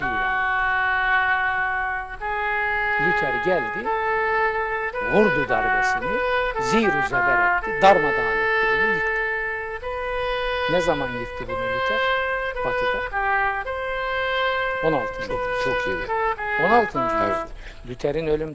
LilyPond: \new Staff \with { instrumentName = "oboe" } { \time 4/4 \tempo 4 = 110 fis'1 | gis'2. a'4~ | a'4 b'4 fis'4 b'4 | a'8 g'8 f'4 a'2~ |
a'2 b'2~ | b'4 c''2 b'4 | g'4 c''2. | b'4. a'8 gis'4 e'4 | }